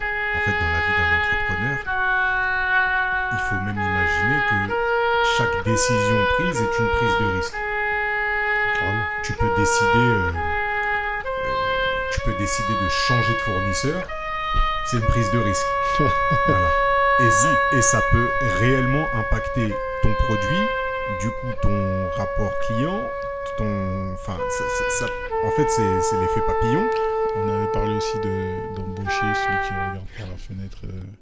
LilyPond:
\new Staff \with { instrumentName = "oboe" } { \time 4/4 \tempo 4 = 64 gis'2 fis'2 | gis'4 ais'4 b'4 ais'4 | gis'2 ais'4 gis'4 | c''4 cis''2 dis''4 |
cis''1~ | cis''4 c''2 cis''4~ | cis''2 b'4 a'4~ | a'2. g'4 | }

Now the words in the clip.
en fait, dans la vie d'un entrepreneur, il faut même imaginer que chaque décision prise est une prise de risque. Carrément. Tu peux décider, euh, euh, tu peux décider de changer de fournisseur. C'est une prise de risque. Voilà. Et, Ouais. et ça peut réellement impacter ton produit, du coup ton rapport client, ton, enfin, ça- ça- ça- en fait, c'est c'est l'effet papillon. on avait parlé aussi de d'embaucher celui qui regarde par la fenêtre euh,